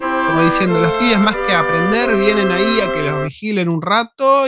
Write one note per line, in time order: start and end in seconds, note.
0.00 0.31 C4
0.00 0.64 E4
0.00 0.65 G4
0.00 0.33 C5
0.31 0.64 B3
0.31 0.65 D5
0.65 1.30 A3
0.65 1.32 A4
0.65 1.31 C5
0.65 1.97 F5
1.30 1.96 B3
1.30 3.28 G4
1.30 1.98 D5
1.97 3.28 C4
1.97 3.28 C5
1.97 3.28 E5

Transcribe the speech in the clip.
Como diciendo, los pibes más que aprender vienen ahí a que los vigilen un rato